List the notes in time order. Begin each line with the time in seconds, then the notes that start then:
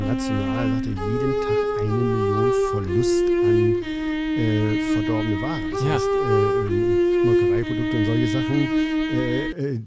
0.00 C4
0.97 G#4
1.88 G4
2.88 F4
3.81 D#4
5.71 G4
6.68 F4
7.62 D#4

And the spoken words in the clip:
national, sagte jeden Tag eine Million Verlust an äh, verdorbene Ware. Das ja. heißt, äh, ähm, Molkereiprodukte und solche Sachen, äh, äh,